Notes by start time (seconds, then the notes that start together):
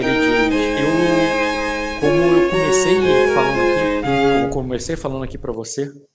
0.00 D#4 A#4 G5
0.49 G#3 C5 G#5
2.01 C#4 F4 C#5
2.50 F#3 F#4 A#5
3.01 G#3 C5 G#5
3.27 A#4
3.53 F4 C5
3.78 D#4
4.01 C#3 C#4 G#4 F5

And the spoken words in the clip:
ele diz: Eu, como eu comecei falando aqui, como comecei falando aqui para você,